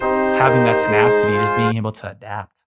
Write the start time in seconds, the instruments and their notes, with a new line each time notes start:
0.00 tuba C4, trombone D#4, horn G4, trumpet C5
0.43 tuba A#3
0.87 tuba G#3, horn G#4
1.32 trombone F4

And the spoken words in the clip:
having that tenacity, just being able to adapt,